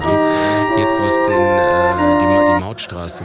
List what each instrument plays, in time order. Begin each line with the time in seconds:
0.00 tuba D#4, trombone G4, horn D#5, trumpet A#5
0.68 tuba E4, horn C#5
0.98 horn C5
1.29 trombone F4, tuba F4, trumpet A5
1.97 tuba D4, horn D5, trumpet A#5